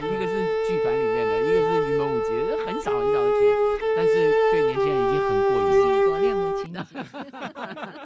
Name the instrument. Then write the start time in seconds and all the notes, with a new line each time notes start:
violin
0.00 A4
2.84 G#4
3.80 A4
4.74 G4